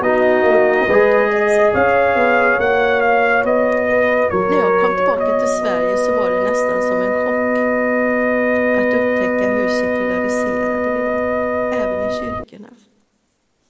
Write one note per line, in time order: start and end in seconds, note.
0.00 0.42 B3
0.00 0.89 D#4
0.00 0.86 F#4
0.00 1.73 D#5
0.42 0.85 A#3
0.86 1.73 G#3
0.86 2.61 G#4
0.86 1.29 B4
1.30 1.73 D#5
1.73 2.15 C#4
1.73 3.87 C#5
1.73 2.60 F5
2.15 2.58 B3
2.58 3.44 A#3
2.58 12.44 F#4
2.58 3.01 F#5
3.01 3.43 F5
3.44 4.29 B3
3.44 4.30 D#5
3.89 4.31 B4
4.30 5.14 F#3
4.30 4.94 A#4
4.30 5.15 C#5
4.94 5.59 C#5
5.14 12.43 B3
5.14 12.44 D#5
5.61 12.44 B4